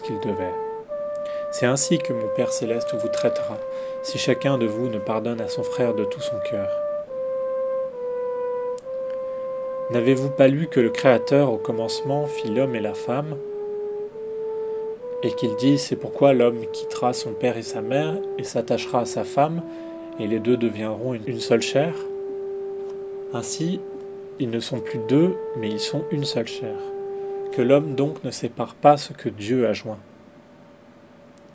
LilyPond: \new Staff \with { instrumentName = "horn" } { \time 4/4 \tempo 4 = 68 a'4 d''4 c''4 d''4 | c''2 b'4 d''4 | c''4 b'4 c''2 | b'4 a'2 gis'4 |
a'4 b'4 a'2 | g'4 fis'4 e'2 | g'1 | a'2 g'2 | }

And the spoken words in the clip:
qu'il devait. C'est ainsi que mon Père céleste vous traitera, si chacun de vous ne pardonne à son frère de tout son cœur. N'avez-vous pas lu que le Créateur au commencement fit l'homme et la femme et qu'il dit c'est pourquoi l'homme quittera son père et sa mère et s'attachera à sa femme et les deux deviendront une seule chair? Ainsi, ils ne sont plus deux, mais ils sont une seule chair. Que l'homme donc ne sépare pas ce que Dieu a joint.